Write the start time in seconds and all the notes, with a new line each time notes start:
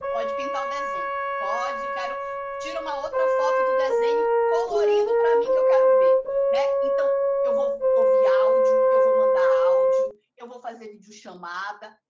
0.01 C#5
3.12 C5
3.89 A#4
4.70 G#4
5.06 A#4
5.45 C5
6.25 C#5
7.80 C5